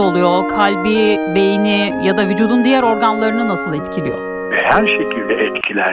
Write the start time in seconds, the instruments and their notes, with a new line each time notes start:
0.00 tuba D4, trombone F4, horn A#4, trumpet F5
0.92 trombone D#4, tuba D#4, trumpet G5
1.87 tuba C4, horn G#4, trumpet G#5
2.79 trombone C#4, tuba C#4, trumpet F5
3.75 tuba F#3, horn A#4, trumpet D#5
4.68 tuba G#3, trombone C4, horn G#4
5.17 horn F#4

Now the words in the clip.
oluyor? Kalbi, beyni ya da vücudun diğer organlarını nasıl etkiliyor? Her şekilde etkiler.